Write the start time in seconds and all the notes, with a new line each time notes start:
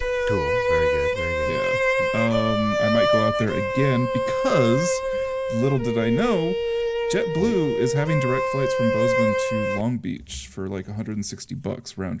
0.00 B4
1.15 C5
2.31 D5
3.48 C5
5.77 A#4
8.06 C5